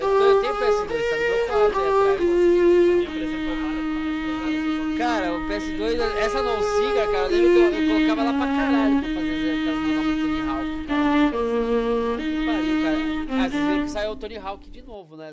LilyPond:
\new Staff \with { instrumentName = "viola" } { \time 4/4 \tempo 4 = 138 g'4 gis'4 ais'4. gis'8 | g'4 f'2 dis'4~ | dis'1~ | dis'4.~ dis'16 gis'2~ gis'16~ |
gis'8. f'4 dis'4 cis'4~ cis'16~ | cis'8. dis'2.~ dis'16~ | dis'4 d'4 ais2 | dis'2~ dis'8 c'8 d'4 | }